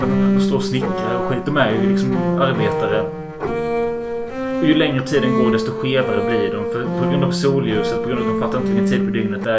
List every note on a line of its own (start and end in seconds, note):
0.00 0.83 G3
0.85 1.71 F#3
1.74 2.13 G3
2.13 2.56 F3
2.56 3.42 D#3
3.46 4.30 A#3
4.30 5.15 C4
5.15 6.00 A3
6.00 6.85 A#3
6.85 7.70 F3
7.73 8.15 A#3
8.15 8.57 A3
8.57 9.42 G3